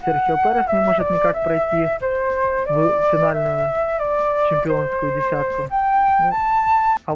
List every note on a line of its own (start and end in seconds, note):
0.00 0.67 F#5
0.67 0.99 E5
0.99 1.32 D5
1.33 1.99 E5
2.00 2.65 C5
2.65 3.32 D5
3.33 3.98 E5
3.98 4.65 D5
4.68 5.68 C5
5.69 6.31 G5
6.31 6.97 A5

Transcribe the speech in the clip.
Серхио Перес не может никак пройти в финальную чемпионскую десятку. Ну, а